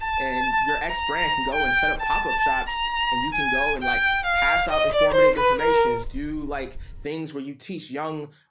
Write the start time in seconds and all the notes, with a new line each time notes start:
0.00 A5
0.88 A#5
1.52 G5
1.99 A5
2.66 A#5
3.32 G#5
3.81 G5
4.23 F5
4.69 D#5
4.92 D5
5.11 C5
5.36 B4
5.58 A#4